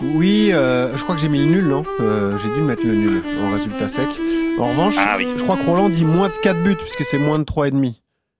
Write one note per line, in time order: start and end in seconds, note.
0.00 0.91 E4
0.91 1.36 D4
1.36 1.59 E4
1.60 1.83 F#4
1.84 2.30 G4
2.31 2.77 G#4
2.77 3.22 E4
3.22 3.68 D4
3.69 3.92 C4
3.92 4.15 D4
4.16 4.62 E4
4.63 5.08 D4
5.08 5.51 B3
5.51 5.74 C#4
5.76 5.99 E4
6.02 6.90 A4
6.90 7.36 B4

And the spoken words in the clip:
Oui, euh, je crois que j'ai mis le nul, non? Euh, J'ai dû le mettre le nul en résultat sec. En revanche, Ah oui. je crois que Roland dit moins de 4 buts, puisque c'est moins de 3,5.